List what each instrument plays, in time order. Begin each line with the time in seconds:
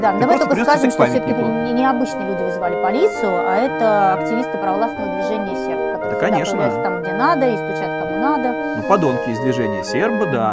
0.00 tuba D4, trombone F4, horn A#4, trumpet F5
0.56 trombone D#4, tuba D#4, trumpet G5
1.08 tuba D#3
1.61 tuba D#4
1.83 tuba D4
2.10 tuba C4, horn C5
2.36 tuba A#3
2.61 tuba G#3, trumpet F5
3.13 tuba A#3, trombone D4, horn A#4
3.65 tuba D#3, trombone D#4, trumpet G5
4.16 tuba D#4, trumpet F5
4.42 trumpet G5
4.70 tuba D4
4.94 tuba C4, trombone D4, horn D5
5.20 tuba B3
5.44 tuba C4, trombone D#4, horn G4
5.75 tuba A#3
5.98 tuba G#3, horn C5, trumpet F5
6.50 tuba A#3, trombone D4, horn A#4
7.01 tuba D#3, trombone D#4, trumpet G5
8.06 tuba D#4
8.57 tuba D4
8.80 tuba C4, horn C5, trumpet G#5
9.10 tuba A#3
9.32 tuba G#3, horn C#5, trumpet A#5
9.59 tuba G3
9.85 tuba G#3, horn C5, trumpet G#5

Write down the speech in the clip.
Да, ну давай только скажем, что все-таки необычные люди вызывали полицию, а это активисты православного движения серб, которые Да, всегда конечно. появляются там, где надо, и стучат кому надо. Ну, подонки из движения серба, да,